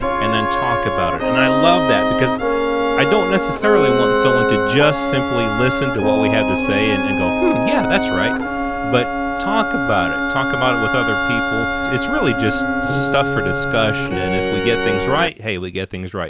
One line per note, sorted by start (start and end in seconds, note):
0.00 1.20 C#4
0.00 1.20 F4
0.00 14.11 G#4
0.00 1.18 C#5
1.19 2.40 C4
1.19 2.39 D#4
1.19 2.38 D#5
2.38 3.59 A#3
2.38 3.59 C#4
2.38 3.58 F5
3.59 4.79 G#3
3.59 4.79 C4
3.59 4.79 F#5
4.79 5.99 C#4
4.79 6.00 C#4
4.79 5.98 F5
5.98 8.41 C4
5.98 6.59 D#4
5.98 7.78 G#5
6.59 7.17 C#4
7.17 8.38 D#4
7.79 8.39 F#5
8.40 12.88 C#4
8.40 15.28 C#4
8.40 14.10 F5
12.88 14.08 C#3
14.10 15.28 F#3
14.10 15.28 A#4
14.10 15.28 F#5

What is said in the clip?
and then talk about it. And I love that because I don't necessarily want someone to just simply listen to what we have to say and, and go, hmm, yeah, that's right. But talk about it. Talk about it with other people. It's really just stuff for discussion. And if we get things right, hey, we get things right.